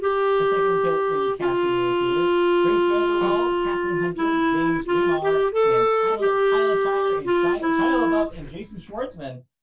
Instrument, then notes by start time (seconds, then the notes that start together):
clarinet
0.00 G4
1.38 F4
4.15 E4
4.85 F4
5.22 G4
5.52 A4
6.19 G4
7.24 F4
7.59 E4